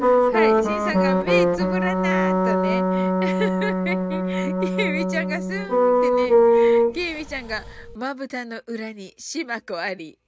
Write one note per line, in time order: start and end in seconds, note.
0.00 0.32 B3
0.32 0.63 A3
0.63 0.92 G#3
0.92 1.24 F#3
1.25 1.57 F3
1.58 5.68 F#3
5.68 6.28 B3
6.28 6.91 A#3